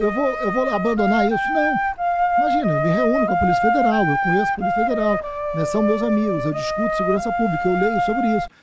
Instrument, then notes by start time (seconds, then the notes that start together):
flute
0.00 D#5
0.96 F5
1.30 G5
1.97 F5
2.62 D#5
3.27 F5
3.91 G5
4.60 F5
4.89 D#5
5.21 D5
6.52 D#5
7.16 F5